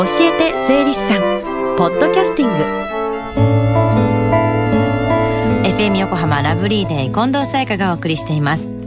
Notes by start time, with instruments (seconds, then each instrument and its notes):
0.00 bassoon D3, saxophone F4, viola B4, violin D5
0.45 bassoon C3, saxophone G4, viola C5, violin E5
0.93 bassoon G3, viola B4, violin D5
1.17 saxophone F4
1.39 bassoon C3, saxophone E4, viola G4, violin C5
1.89 bassoon F3, saxophone F4, viola A4
2.13 saxophone E4
2.38 bassoon G3, saxophone D4, viola A#4, violin E5
2.86 bassoon A3, saxophone C#4, viola A4
3.12 violin F5
3.33 bassoon D3, saxophone D4